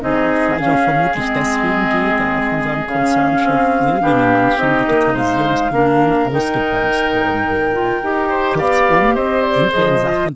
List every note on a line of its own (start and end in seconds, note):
0.00 0.59 C4
0.00 0.57 D#4
0.00 4.01 G#4
0.00 0.58 D#5
0.58 1.15 C#4
0.58 1.14 C#4
0.58 1.16 F5
1.14 2.85 G#3
1.14 2.86 C4
1.14 2.87 D#5
2.87 3.43 C#3
2.87 3.99 C#4
2.87 4.58 F5
3.43 4.00 C4
3.99 4.56 B3
3.99 4.56 D4
3.99 5.13 G4
4.56 4.85 C4
4.56 5.72 D#4
4.56 5.15 D#5
4.86 5.14 A#3
5.13 5.71 G#3
5.13 5.70 C5
5.13 6.31 F5
5.71 6.29 A#3
5.71 6.30 D4
5.71 8.28 A#4
6.30 8.02 D#3
6.30 7.72 D#4
6.30 8.58 G5
7.72 8.01 F4
8.02 8.59 D#4
8.02 9.70 G4
8.28 8.57 C5
8.58 9.15 B3
8.58 9.14 D5
8.58 9.15 F5
9.14 9.72 C4
9.14 10.29 C5
9.14 9.42 D#5
9.42 9.70 D5
9.70 10.29 F3
9.70 9.98 G#4
9.70 10.29 D#5
10.02 10.29 F4